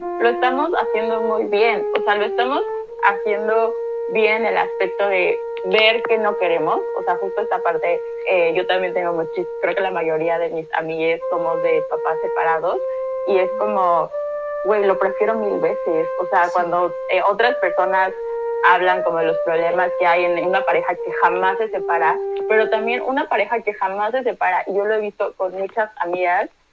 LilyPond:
\new Staff \with { instrumentName = "horn" } { \time 4/4 \tempo 4 = 83 f'4 ais'4 gis'4 g'8 a'8 | ais'1~ | ais'1~ | ais'2.~ ais'8 c''8~ |
c''8 ais'4 c''2 d''8~ | d''8 c''2.~ c''8 | d''4 ais'4 dis''8 d''8 c''4~ | c''4 ais'4 g'2 | }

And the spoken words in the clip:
lo estamos haciendo muy bien, o sea, lo estamos haciendo bien el aspecto de ver que no queremos, o sea, justo esta parte, eh, yo también tengo muchísimo, creo que la mayoría de mis amigues somos de papás separados y es como, güey, lo prefiero mil veces, o sea, cuando eh, otras personas hablan como de los problemas que hay en una pareja que jamás se separa, pero también una pareja que jamás se separa, y yo lo he visto con muchas amigas,